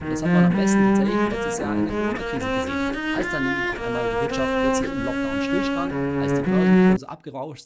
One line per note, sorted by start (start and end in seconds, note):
0.00 0.24 D#3
0.24 0.51 F3
0.53 1.06 G3
1.06 1.31 G#3
1.31 1.58 A#3
1.62 1.89 G#2
1.89 2.16 G#3
2.16 2.41 A#3
2.41 2.67 C4
2.67 2.93 C#4
2.93 3.20 D#4
3.22 3.75 F4
3.76 4.30 A#3
4.30 4.83 C4
4.85 5.90 C#4
5.90 6.44 C#3
6.45 6.96 F#3